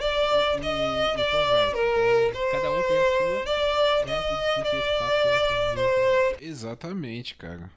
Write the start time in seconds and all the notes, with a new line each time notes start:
0.00 D5
0.62 D#5
1.17 D5
1.73 A#4
2.33 C5
3.45 D5
4.07 D#5
4.64 D5
5.76 C5